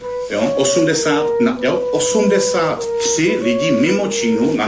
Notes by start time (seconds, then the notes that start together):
0.00 B4
0.31 C#5
0.90 A#4
1.56 B4
2.76 A#4
3.25 B4
3.40 C#5
3.85 B4
4.01 A#4